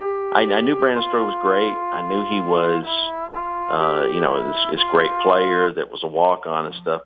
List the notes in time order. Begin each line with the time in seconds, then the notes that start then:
0.00 G4
0.94 F4
2.83 E4
3.35 F4
3.79 G4
4.28 E4
4.76 F4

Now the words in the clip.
I, I knew Brandon Story was great. I knew he was uh, you know, this, this great player that was a walk on and stuff.